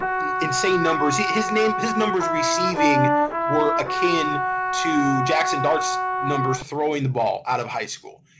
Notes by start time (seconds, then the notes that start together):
0.00 F#4
2.19 E4
2.74 D4
3.30 E4
3.86 F#4